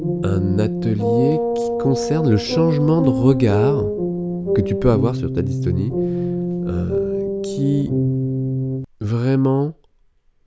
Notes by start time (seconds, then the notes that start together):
0.00 F3
0.99 A#3
2.49 B3
2.97 C4
3.47 G#3
3.97 F3
4.45 G3
4.91 C3
5.92 F3
6.88 G3
7.89 C3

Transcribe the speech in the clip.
un atelier qui concerne le changement de regard que tu peux avoir sur ta dystonie, qui vraiment